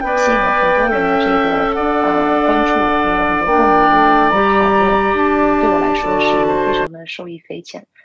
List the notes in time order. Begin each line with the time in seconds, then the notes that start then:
0.00 B3 B4 D5 G5
0.87 C#4 A4 E5
1.72 D4 D5 F#5
3.45 A#3 D4 G5
3.90 A3
4.29 G3 G4 A#5
5.13 D4 A5
6.01 D3 F#4
6.47 C5